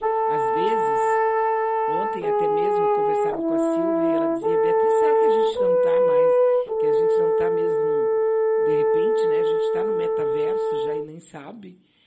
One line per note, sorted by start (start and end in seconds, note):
0.01 2.22 A4
2.22 3.33 G#4
3.33 4.41 E4
4.41 5.53 A4
5.55 6.66 B4
6.67 11.09 A4